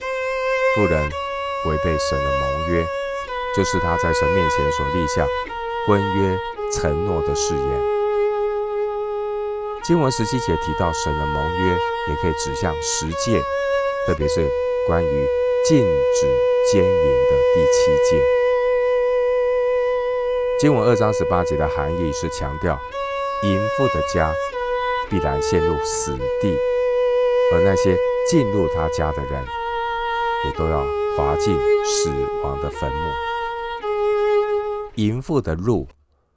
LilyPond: \new Staff \with { instrumentName = "violin" } { \time 4/4 \tempo 4 = 55 c''4 cis''2 b'4~ | b'4 ais'4 gis'2~ | gis'4 ais'2. | cis''4 b'2.~ |
b'1~ | b'4 cis''4. b'8 a'4 | b'2. ais'4 | gis'2 ais'4 gis'4 | }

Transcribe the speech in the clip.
妇人违背神的盟约，就是她在神面前所立下婚约承诺的誓言。经文十七节提到神的盟约，也可以指向十诫，特别是关于禁止奸淫的第七诫。经文二章十八节的含义是强调淫妇的家必然陷入死地，而那些进入他家的人。也都要滑进死亡的坟墓。淫妇的路，